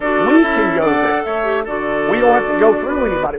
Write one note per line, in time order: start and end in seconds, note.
0.00 0.41 D4
0.00 0.40 F#4
0.00 0.80 A4
0.00 0.40 D5
0.40 0.83 C#4
0.40 0.81 E4
0.40 0.82 E5
0.80 1.24 D4
0.80 1.43 A4
0.80 1.22 D5
0.80 1.24 F#5
1.24 1.66 A3
1.24 1.63 C#5
1.24 1.65 E5
1.43 1.63 G4
1.63 2.45 D3
1.63 3.26 F#4
1.63 2.86 A4
1.63 3.26 D5
2.45 2.87 D4
2.88 3.26 B3
2.88 3.26 B4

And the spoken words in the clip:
We can go there. We don't have to go through anybody.